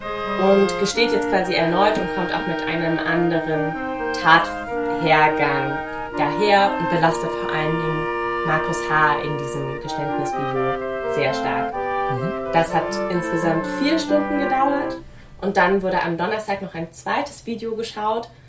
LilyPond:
<<
  \new Staff \with { instrumentName = "flute" } { \time 4/4 \tempo 4 = 128 dis''4 f''2 g''4~ | g''2~ g''8 f''8 g''4~ | g''4 f''2 g''4~ | g''8 gis''8 ais''4 a''4 ais''4~ |
ais''1~ | ais''4 g''4. f''8 e''4 | f''4 g''4 e''4 d''4 | c''2 b'4 c''4 | }
  \new Staff \with { instrumentName = "oboe" } { \time 4/4 c''2 ais'2~ | ais'1 | c''2 ais'2~ | ais'2 c''4 d''4~ |
d''1~ | d''4 ais'4 dis''8 d''8 c''4~ | c''4 d''4 c''8 b'8 a'4~ | a'2 g'2 | }
  \new Staff \with { instrumentName = "clarinet" } { \time 4/4 gis'2 d'4 dis'4~ | dis'1~ | dis'2 d'4 dis'4~ | dis'4 f'4 dis'4 f'4~ |
f'1~ | f'4 dis'8 f'8 g'2 | c'4 g'2 f'4 | e'4 d'4. e'16 f'16 e'4 | }
  \new Staff \with { instrumentName = "bassoon" } { \time 4/4 gis8 g8 f4 ais4 dis4~ | dis2 dis'4. d'8 | c'8 ais8 gis4 ais4 dis4 | dis'4 d'4 c'4 ais4~ |
ais1~ | ais4 dis'8 d'8 c'4. ais8 | a4 b4 c'4 f8 g8 | a8 g8 fis4 g4 c4 | }
>>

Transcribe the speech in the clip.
und gesteht jetzt quasi erneut und kommt auch mit einem anderen Tathergang daher und belastet vor allen Dingen Markus H. in diesem Geständnisvideo sehr stark. Mhm. Das hat insgesamt vier Stunden gedauert und dann wurde am Donnerstag noch ein zweites Video geschaut,